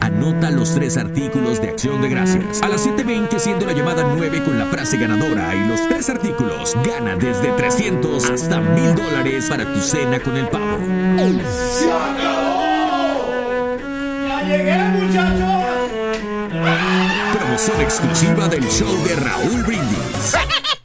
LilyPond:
\new Staff \with { instrumentName = "cello" } { \time 4/4 \tempo 4 = 100 e2 a4 gis8 fis8 | gis4 ais4 b4 cis'4 | dis'4 e'4 ais2 | b4 b,4 e4 e'8 dis'8 |
cis'8 b8 ais8 gis8 fis4 b4 | cis'4 dis'8 cis'8 b4 cis'4 | fis2 b8 a8 gis8 e8 | fis8 gis8 a4 e4 a,4 | }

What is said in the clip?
Anota los tres artículos de acción de gracias. A las 7.20 siendo la llamada 9 con la frase ganadora y los tres artículos. Gana desde 300 hasta 1000 dólares para tu cena con el pavo. ¡Se acabó! ¡Ya llegué, muchachos! Promoción exclusiva del show de Raúl Brindis.